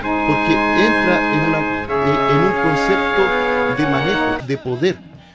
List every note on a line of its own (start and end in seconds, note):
0.00 1.87 G#3
0.00 1.86 D#4
0.00 1.88 C5
0.00 1.88 G#5
1.86 2.50 C#3
1.86 3.74 G#4
1.86 4.38 C#5
1.86 2.50 E5
2.51 3.14 C#4
2.51 3.76 F5
3.16 3.76 B3
3.76 4.38 A#3
3.76 4.08 C#4
3.76 4.39 F#5
4.09 4.40 D#4